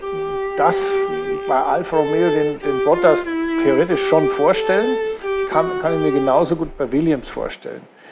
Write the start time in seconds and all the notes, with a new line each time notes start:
0.00 G4
1.91 A4
2.61 G4
2.93 F4
3.25 E4
3.89 G4
4.52 A4
5.21 G4
5.51 F#4
5.86 G4